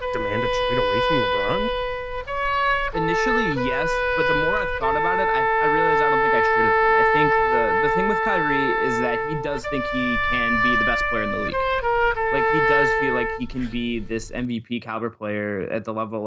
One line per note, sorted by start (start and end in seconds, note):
0.00 2.23 B4
2.27 2.90 C#5
2.92 3.55 A4
3.55 4.81 B4
4.81 9.60 A4
9.63 11.52 D5
11.52 11.82 C5
11.82 12.14 A#4
12.15 13.43 A4